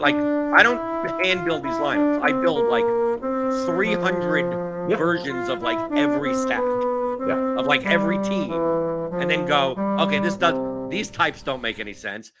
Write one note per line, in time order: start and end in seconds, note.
0.00 0.64 D4
0.64 1.28 E4
1.28 1.60 F4
1.62 1.92 E4
1.92 2.21 D4
2.21 2.53 C4
2.53 3.17 A#3
3.21 3.83 C4
3.83 5.26 F3
5.28 5.60 F4
5.61 5.89 E4
5.89 6.21 D4
6.22 6.54 C4
6.54 7.18 B3
7.18 7.81 C4
7.83 8.47 G3
8.47 9.10 E3
9.10 9.74 F3
9.75 10.37 G3
10.37 11.01 C3